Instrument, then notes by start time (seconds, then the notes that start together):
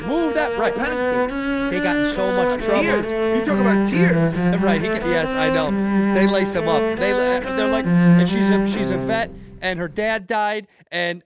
cello
0.00 A#3
0.85 B3
1.29 C#4
1.73 D4
2.15 B3
2.60 A3
2.81 G#3
3.03 A3
3.48 G3
3.93 F3
4.11 E3
4.35 F3
4.57 G3
4.80 A3
5.01 B3
5.22 C4
5.67 G3
6.55 A3
6.97 B3
7.43 C4
7.84 F3
8.28 G3
8.76 C3